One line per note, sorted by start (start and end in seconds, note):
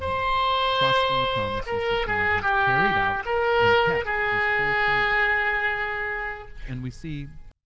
0.00 1.62 C5
1.66 2.06 A#4
2.07 2.42 G#4
2.42 3.23 G4
3.25 4.05 A#4
4.05 6.48 G#4